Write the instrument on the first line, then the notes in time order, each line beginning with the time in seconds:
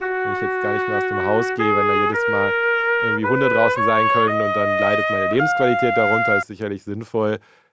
trumpet
0.00 F#4
1.58 G#4
2.13 A#4
3.22 B4
3.75 C#5
4.27 D#5
5.38 F5